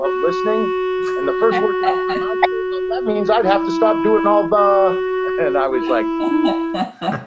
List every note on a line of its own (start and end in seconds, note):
0.00 3.40 F#4
3.41 4.53 E4
4.53 5.66 F#4
5.68 6.79 E4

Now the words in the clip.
of listening? And the first word out my mouth was, Well, that means I'd have to stop doing all the. And I was like,